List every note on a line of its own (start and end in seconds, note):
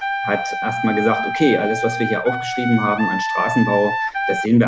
0.00 2.25 G5
2.25 2.98 F#5
2.98 4.10 A5
4.13 4.46 G5